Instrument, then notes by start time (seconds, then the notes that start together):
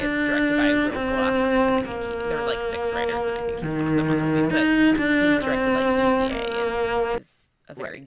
cello
0.00 D4
0.94 C4
1.84 A#3
3.62 D#3
4.50 D#4
4.98 D4
5.41 C4
6.31 A#3